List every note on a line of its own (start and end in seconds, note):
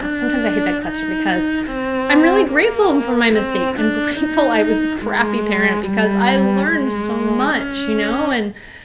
0.00 0.82 D4
0.82 1.66 D#4
1.66 2.47 C4
2.47 3.30 A#3
3.34 3.75 C4
3.76 4.14 D4
4.14 4.98 D#4
5.01 5.84 G#3
5.84 6.66 G3
6.66 7.50 G#3
7.50 8.33 C#4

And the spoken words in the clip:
know. Sometimes I hate that question because I'm really grateful for my mistakes. I'm grateful I was a crappy parent because I learned so much, you know, and